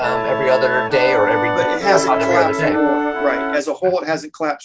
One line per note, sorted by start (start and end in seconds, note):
0.00 0.90 A3
0.00 0.90 E4
0.00 0.90 C#5
0.00 0.90 A5
0.90 1.79 B3
0.90 1.79 D4
0.90 1.79 D5
0.90 1.80 F#5
1.79 2.68 C#4
1.79 2.69 E4
1.79 3.58 A4
1.79 2.71 E5
2.72 3.13 D4
2.72 3.15 D4
2.72 3.58 F#5
3.13 3.58 C#4
3.13 3.58 E4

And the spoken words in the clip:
um, every other day or every but it hasn't about every other collapsed more. Right. As a whole, it hasn't collapsed.